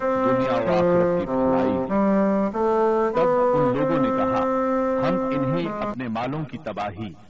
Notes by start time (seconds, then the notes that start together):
0.00 C4
0.65 F3
1.25 C3
1.88 G3
2.52 A3
3.12 B3
3.75 C4
5.62 G#3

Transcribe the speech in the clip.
دنیا و آخرت کی بھلائی ہے۔ تب ان لوگوں نے کہا، ہم انہیں اپنے مالوں کی تباہی